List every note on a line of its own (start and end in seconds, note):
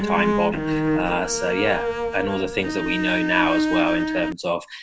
0.00 0.53 G#3
0.54 1.05 D#3
1.05 2.63 A#3
2.63 4.32 D#4